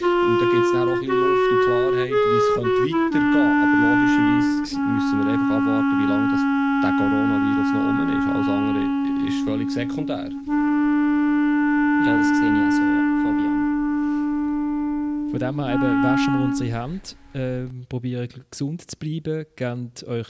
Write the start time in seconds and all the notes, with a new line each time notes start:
0.00 F4
1.06 F#4
2.08 G#4
2.60 F#4
2.89 E4
3.10 D4
4.70 C#4
10.44 D4
15.64 C#4